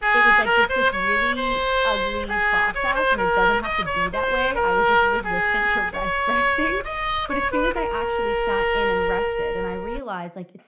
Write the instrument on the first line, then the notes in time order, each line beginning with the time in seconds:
oboe
0.01 G#4
0.44 A#4
0.69 C5
0.92 C#5
1.36 C5
2.28 G#4
2.75 C#5
2.94 C5
3.17 A#4
3.63 D#5
3.85 C#5
4.13 C5
4.54 A#4
5.24 G#4
5.92 C#5
6.84 D#5
7.29 C#5
7.51 B4
7.74 A#4